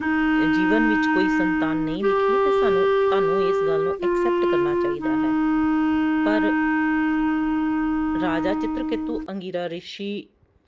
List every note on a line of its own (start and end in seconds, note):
0.00 2.00 D#4
2.00 3.99 G4
3.99 4.98 F4
4.98 9.23 D#4